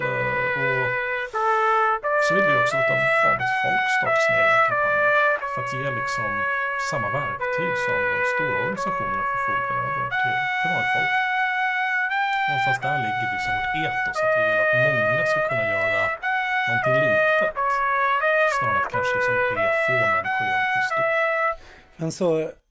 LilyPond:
\new Staff \with { instrumentName = "trumpet" } { \time 4/4 \tempo 4 = 89 b'2 a'4 d''4 | e''4 fis''4 e''4 d''4 | cis''2. b'4~ | b'4 cis''2 fis''4~ |
fis''2 g''4 fis''4~ | fis''4 dis''2 e''4 | fis''4 dis''4 cis''4 dis''8 cis''8 | b'4 e''4 fis''4 e''4 | }